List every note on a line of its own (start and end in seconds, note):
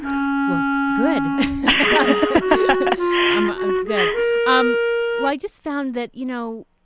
0.00 1.76 C#4
1.81 2.38 G#4
2.38 2.95 F#4
2.95 3.54 F4
3.54 3.83 F#4
3.84 4.13 G#4
4.13 5.31 A#4